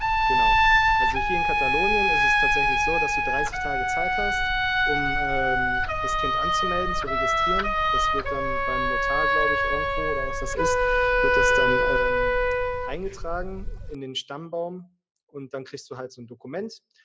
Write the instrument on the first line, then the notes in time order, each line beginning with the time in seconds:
oboe
0.00 A5
1.14 G#5
3.52 F#5
5.88 D#5
7.06 E5
7.63 D#5
8.24 C#5
10.57 B4